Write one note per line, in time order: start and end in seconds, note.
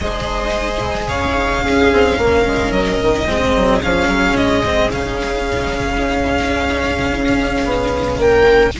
0.00 1.08 G#3
0.00 1.61 G#4
0.00 1.08 C5
0.00 1.08 D#5
1.08 1.62 C#3
1.08 1.62 C#5
1.08 2.71 F5
1.61 3.24 C#4
1.61 1.90 C#4
1.61 2.16 G#4
1.92 2.18 C4
2.18 2.45 A#3
2.18 3.27 A#4
2.47 2.70 G#3
2.70 2.98 F#3
2.70 3.80 D#5
3.01 3.26 D#3
3.26 3.53 G#3
3.26 3.81 C4
3.26 8.18 G#4
3.56 3.83 F#3
3.82 4.07 F3
3.82 4.64 C#4
3.82 4.36 F5
4.07 4.35 F#3
4.35 4.90 G#3
4.35 4.90 D#5
4.64 4.91 C4
4.91 7.09 C#3
4.91 8.71 C#4
4.91 8.18 F5
7.09 7.63 C#4
7.65 8.17 B3
8.17 8.71 A#3
8.17 8.71 A#4
8.17 8.71 G5